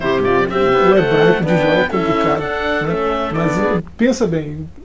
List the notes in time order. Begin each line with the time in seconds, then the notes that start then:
0.00 C3 E4 G4 C5
0.23 F4 D5
0.49 C4 G4 C5 E5
0.72 B3
0.95 A3 A4 F#5
1.40 B3 D4 B4
1.47 G5
1.89 C#4 E4 A4 E5
2.38 D4 F#5
2.86 A3 C#4 E5
3.33 B3 D4 D5
3.56 G#4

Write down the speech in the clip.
uhum. o hebraico de Jó é complicado. Né? Mas pensa bem,